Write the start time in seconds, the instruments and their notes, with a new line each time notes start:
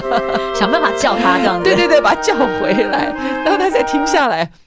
0.00 bassoon C4, clarinet G4, oboe C5, flute E5
0.52 bassoon A#3
1.05 bassoon A3, clarinet F4, flute F5
1.58 bassoon A#3, oboe A#4, flute D5
2.11 bassoon D#3, clarinet D#4, flute G5
2.64 bassoon D#4
2.90 bassoon D4
3.14 bassoon C4, oboe C5, flute G#5
3.44 bassoon D4
3.67 bassoon D#4, oboe A#4, flute G5
3.97 clarinet D4